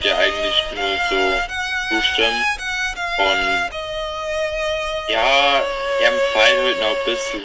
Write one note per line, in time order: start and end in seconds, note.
0.01 0.75 D#5
0.75 1.48 F5
1.48 2.21 F#5
2.21 2.58 G#5
2.58 2.95 F#5
2.95 3.69 F5
3.71 5.16 D#5
5.16 7.39 C#5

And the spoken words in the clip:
dir eigentlich nur so zustimmen. Und ja, er fehlt halt noch ein bisschen